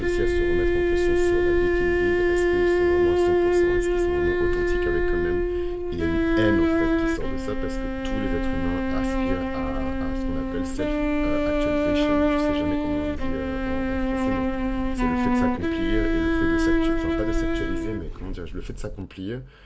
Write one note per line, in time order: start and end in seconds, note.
0.00 5.98 F4
5.98 7.18 E4
7.21 10.77 C4
10.77 13.17 D4
13.18 14.97 C4
14.97 15.57 B3
15.62 18.02 E4